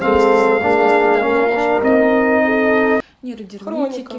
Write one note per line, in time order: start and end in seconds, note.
0.00 0.62 G#3
0.00 0.60 C4
0.00 0.63 A4
0.00 1.80 F5
0.62 1.82 A#3
0.62 1.19 D4
0.62 1.23 G#4
1.19 1.49 C#4
1.19 2.43 A#4
1.54 1.83 D4
1.82 3.00 C4
1.82 3.00 D#4
1.82 3.00 D#5
2.44 3.00 A4